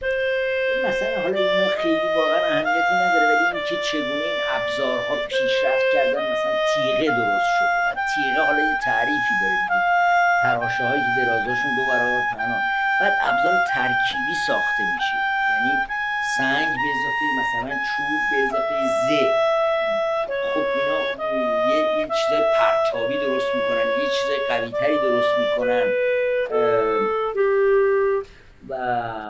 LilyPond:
\new Staff \with { instrumentName = "clarinet" } { \time 4/4 \tempo 4 = 68 c''4. d''8 dis''4 f''4 | d''2 c''4 dis''4 | f''4 g''4 gis''4 f''4 | g''4 gis''4 g''4 f''8 g''8 |
gis''4 g''4 gis''4 ais''4 | gis''4 e''2 cis''4 | dis''4 e''4 cis''2 | d''4 b'4 a'4 g'4 | }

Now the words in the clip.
مثلا حالا اینا خیلی واقعا اهمیتی نداره ولی اینکه چگونه این ابزارها پیشرفت کردن مثلا تیغه درست شده. و تیغه حالا یه تعریفی داره دیگه. تراشه هایی که درازاشون دو برابر پهنا. بعد ابزار ترکیبی ساخته میشه. یعنی سنگ به اضافه مثلا چوب به اضافه زه خب اینا یه, یه چیزای پرتابی درست می‌کنن یه چیزای قوی تری درست می‌کنن. و